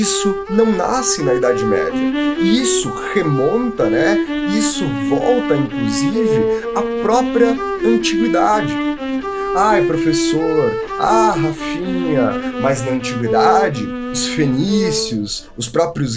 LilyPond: \new Staff \with { instrumentName = "viola" } { \time 4/4 \tempo 4 = 127 g'4 a'4 g'8 fis'8 g'4 | c'8 d'8 e'8 fis'8 g'2 | e'4 d'4 cis'4 d'4 | cis'4 a4 ais4 c'4 |
g'8 f'8 e'4 d'4 c'8 g'8~ | g'8 f'8 e'4 a'4 g'8 f'8 | e'8 d'8 c'4 b16 c'16 b8 c'8 b8 | a4 b2 a4 | }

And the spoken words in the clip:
isso não nasce na Idade Média. Isso remonta, né? Isso volta, inclusive, à própria antiguidade. Ai, professor, ah, Rafinha, mas na antiguidade, os fenícios, os próprios